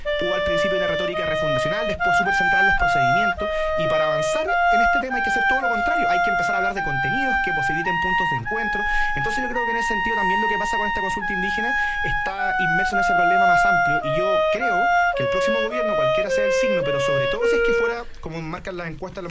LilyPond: \new Staff \with { instrumentName = "clarinet" } { \time 4/4 \tempo 4 = 107 d''2 dis''4. f''8 | g''4 f''4 dis''2 | f''4 g''4 f''2 | g''2 ais''4 gis''4~ |
gis''4 ais''2. | gis''2 fis''4 f''4~ | f''4 dis''4 f''4 cis''4 | dis''4 c''4 cis''4 ais'4 | }